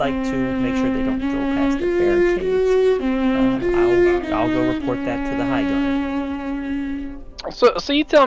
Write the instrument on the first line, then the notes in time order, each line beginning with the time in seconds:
viola
0.00 C4
1.20 C#4
1.79 F4
2.40 F#4
2.99 C4
3.61 F4
4.21 D#4
4.80 C#4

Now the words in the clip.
like to make sure they don't go past the barricades, uh, I'll I'll go report that to the High Guard. So, so you tell